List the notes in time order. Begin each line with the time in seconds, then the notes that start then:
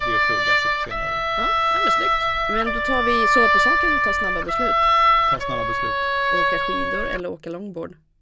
0.00 D5
0.90 E5
2.65 D5
4.47 E5
5.39 C#5